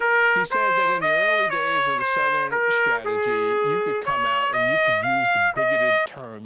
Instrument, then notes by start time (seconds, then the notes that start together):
trumpet
0.00 A#4
0.50 C5
1.00 D#5
1.50 C#5
1.99 C5
2.51 A#4
3.05 G#4
4.05 C#5
4.53 D#5
5.02 F5
5.56 D#5